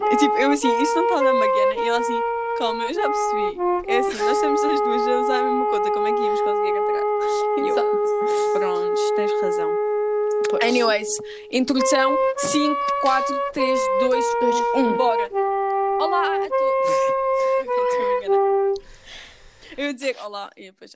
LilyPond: \new Staff \with { instrumentName = "saxophone" } { \time 4/4 \tempo 4 = 102 gis'4 ais'4 c''4 ais'4~ | ais'4 gis'4 f'8 g'8 gis'4~ | gis'1~ | gis'1~ |
gis'1 | c''4 cis''2 c''4 | ais'2 g'2 | c''2 b'4 g'4 | }